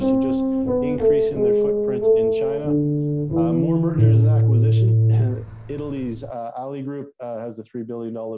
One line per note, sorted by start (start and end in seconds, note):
0.00 0.66 C4
0.66 0.99 B3
1.00 1.32 A3
1.35 2.00 G#3
2.01 2.64 A3
2.64 3.30 D3
3.30 3.96 E3
3.97 5.29 A2